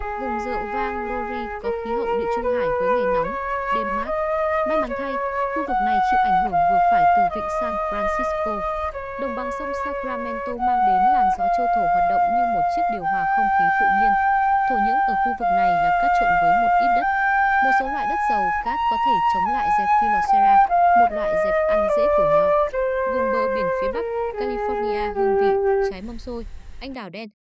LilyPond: \new Staff \with { instrumentName = "flute" } { \time 4/4 \tempo 4 = 74 gis'2 ais'4 b'4 | cis''4 dis''4 cis''4 fis''4 | f''4 dis''2 cis''4~ | cis''4 fis''4 f''2 |
g''2. f''4~ | f''4 g''4 gis''4 ais''4 | gis''4 g''8 f''8 dis''4 d''4 | c''4. ais'8 gis'4 g'4 | }